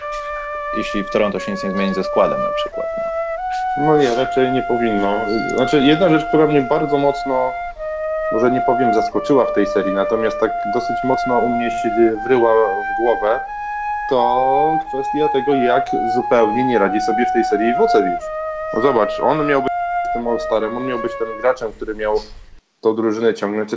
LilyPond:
\new Staff \with { instrumentName = "flute" } { \time 4/4 \tempo 4 = 89 d''2 cis''4 d''4 | e''4 fis''4 f''2~ | f''2.~ f''8 dis''8~ | dis''8 f''4 d''2 f''8~ |
f''2 g''2 | gis''4 g''4 gis''4 f''8 fis''8 | gis''4 fis''4 f''4 dis''4~ | dis''4 f''4 dis''8 cis''4. | }